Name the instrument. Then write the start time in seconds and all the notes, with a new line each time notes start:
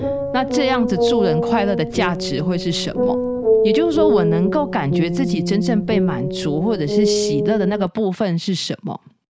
tuba
0.00 C#4
0.49 B3
0.95 A#3
1.95 F#3
2.96 B3
3.42 A3
3.93 G#3
4.41 F#3
4.90 F3
5.89 F#3
6.87 G#3